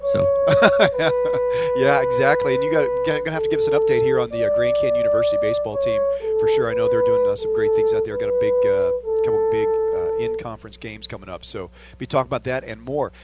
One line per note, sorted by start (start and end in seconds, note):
0.00 0.93 C#5
0.93 3.31 B4
3.34 4.29 A4
4.30 5.71 D5
5.71 6.19 C#5
6.20 6.66 A4
6.66 7.38 B4
7.38 8.09 A4
8.10 9.03 B4
9.03 10.46 A4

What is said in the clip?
So, yeah, exactly. And you got going to have to give us an update here on the uh, Grand Canyon University baseball team for sure. I know they're doing uh, some great things out there. Got a big. Uh, couple big uh, in-conference games coming up, so be talking about that and more.